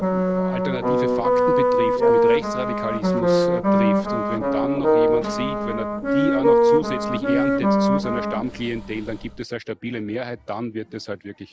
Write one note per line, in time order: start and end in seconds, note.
0.00 0.80 F#3
0.80 1.20 B2
1.22 1.99 B3
1.99 2.39 A#3
2.41 3.01 G#3
3.01 3.20 F#3
3.20 3.60 F3
3.63 4.03 G3
4.04 4.39 G#3
4.39 4.79 C#3
4.82 5.22 D#3
5.22 6.02 G#3
6.02 6.41 C#4
6.41 6.81 A#3
6.81 7.21 G#3
7.21 7.61 C#4
7.61 8.01 G3
8.02 8.42 G#3